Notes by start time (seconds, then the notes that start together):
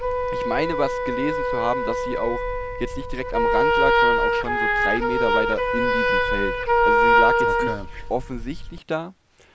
0.00 B4
3.33 A#4
4.45 G#4
5.00 A#4
5.57 B4
6.67 A#4